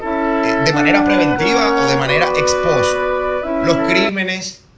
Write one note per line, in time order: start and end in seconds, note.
0.00 0.71 C#4
0.00 0.70 E4
0.00 1.02 A4
0.00 0.70 E5
0.70 1.36 D4
0.70 1.37 D4
0.70 2.06 F#5
1.05 1.39 B4
1.36 2.04 A#3
1.36 2.04 C#4
1.36 2.03 C#5
2.03 3.41 B3
2.03 3.41 F#4
2.03 3.73 B4
2.03 3.42 D5
3.42 4.09 C#4
3.42 4.09 E4
3.42 4.09 E5
3.77 4.09 A4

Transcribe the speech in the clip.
eh, de manera preventiva o de manera ex post, los crímenes,